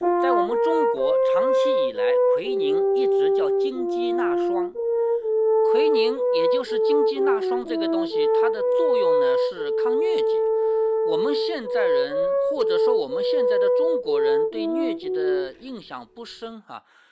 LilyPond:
\new Staff \with { instrumentName = "horn" } { \time 4/4 \tempo 4 = 124 f'4 ais'4 c''2 | b'4 g'2~ g'8. f'16~ | f'4.~ f'16 ais'4 a'4~ a'16~ | a'8. b'4 a'4 g'8 fis'8 e'16~ |
e'8. a'4 b'2 a'16~ | a'1 | b'4 cis''4 a'4 b'4~ | b'4 a'4 e'4 fis'4 | }